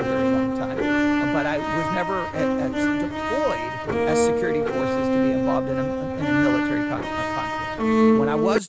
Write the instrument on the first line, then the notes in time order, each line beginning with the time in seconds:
double bass
0.00 C4
0.80 D4
1.55 D#4
2.33 C4
2.72 D4
3.11 D#4
3.90 A#3
4.69 C4
6.20 D4
7.02 D#4
7.78 A3